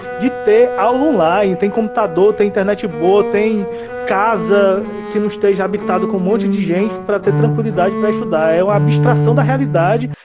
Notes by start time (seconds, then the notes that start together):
0.00 B3
2.91 A#3
3.87 B3
4.35 A3
4.83 G#3
5.81 A3
6.29 G3
6.77 F#3
7.26 D3
7.74 A3
8.69 D3